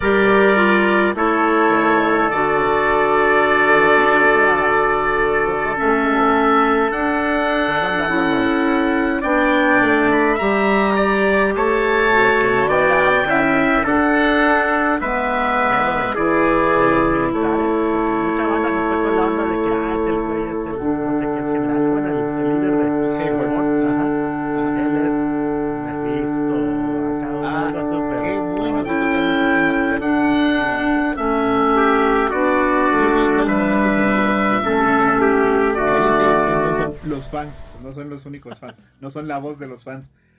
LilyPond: <<
  \new Staff \with { instrumentName = "oboe" } { \time 4/4 \tempo 4 = 52 d''4 cis''4 d''2~ | d''4 e''4 fis''2 | g''8. b''16 ais''4 a''4 g''4 | fis''4 e''4 d''4 cis''4~ |
cis''2 fis''2~ | fis''1~ | fis''4 g''4 fis''4 e''4 | d''4 e''2 d''4 | }
  \new Staff \with { instrumentName = "trumpet" } { \time 4/4 ais'4 a'2.~ | a'1 | d''4 e''8 d''8 cis''4 d''8 e''8 | a'4 b'4 gis'4 a'4~ |
a'1~ | a'1~ | a'2.~ a'8 g'8 | fis'4 b'4 a'8 g'8 fis'4 | }
  \new Staff \with { instrumentName = "clarinet" } { \time 4/4 g'8 f'8 e'4 fis'2~ | fis'4 cis'4 d'4 e'4 | d'4 g'4. fis'4 e'8 | d'4 b4 e'2~ |
e'2 d'2~ | d'1~ | d'4 e'4 d'4 cis'4 | d'2 cis'4 a4 | }
  \new Staff \with { instrumentName = "bassoon" } { \time 4/4 g4 a4 d2~ | d4 a4 d'4 cis'4 | b8 a8 g4 a4 b8 cis'8 | d'4 gis4 e4 a4~ |
a2 d2~ | d1 | d'4 cis'4 d'4 a4 | b8 a8 g4 a4 d4 | }
>>